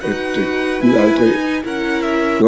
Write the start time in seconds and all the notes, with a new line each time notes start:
0.00 D#4 F#4 B4 F#5
0.80 E4 G#5
1.22 D#4
1.62 C#4 E4 A#4 F#5
2.01 E5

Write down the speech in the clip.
at Gud aldrig men